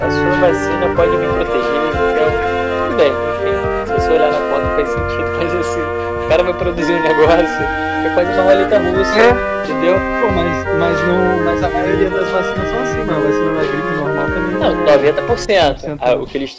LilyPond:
<<
  \new Staff \with { instrumentName = "flute" } { \time 4/4 \tempo 4 = 124 a'4 ais'4 c''8 d''16 dis''16 d''4 | f''4. dis''8 d''4. dis''8 | f''4 dis''4 d''2~ | d''2 ais''4 g''4~ |
g''4 f''4 dis''4 d''4 | dis''2 d''4 c''4 | ais'4 dis''2 c''4 | cis''4 dis''8 cis''8 c''4 cis''4 | }
  \new Staff \with { instrumentName = "trumpet" } { \time 4/4 fis'4 g'4 f'2~ | f'2. g'4 | f'1~ | f'2 ais'2~ |
ais'4. gis'8 g'8 a'8 b'4 | c''2 ais'4. gis'8 | g'8 gis'8 ais'4 g'4 gis'4~ | gis'4 ais'4 gis'2 | }
  \new Staff \with { instrumentName = "cello" } { \time 4/4 d'2 c'4 ais4 | c'8 ais8 c'4 ais2 | c'2 ais2~ | ais2 f'4 dis'4~ |
dis'4 d'4 dis'8 f'8 g'4~ | g'2~ g'8 f'8 dis'4~ | dis'4 ais4 dis'2 | f'4 dis'2 f'4 | }
  \new Staff \with { instrumentName = "tuba" } { \time 4/4 d4 g4 a4 ais4 | a2 ais4 g4 | a2 ais2~ | ais2 d'8 ais8 dis'4~ |
dis'4 ais4 c'4 g4 | c'2 g4 gis4 | dis8 f8 g4 dis4 gis4 | g8 f8 g4 gis4 cis4 | }
>>